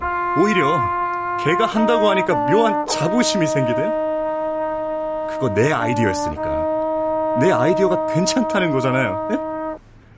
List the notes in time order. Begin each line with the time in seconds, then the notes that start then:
0.01 F4
1.75 D#4
2.29 D4
2.91 D#4
5.78 D4
6.35 D#4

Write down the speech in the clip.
오히려 걔가 한다고 하니까 묘한 자부심이 생기대요. 그거 내 아이디어였으니까. 내 아이디어가 괜찮다는 거잖아요. 에?